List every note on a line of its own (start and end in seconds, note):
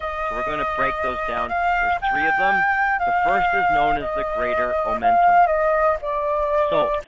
0.00 1.49 D#5
1.49 1.99 F5
2.00 2.99 G5
2.99 3.99 F5
4.00 5.00 D#5
5.01 5.46 F5
5.46 5.96 D#5
6.01 7.01 D5